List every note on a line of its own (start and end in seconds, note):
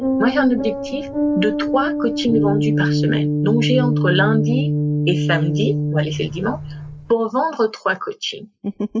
0.00 0.57 C4
0.57 1.13 C#4
1.13 2.26 D4
2.28 6.10 D3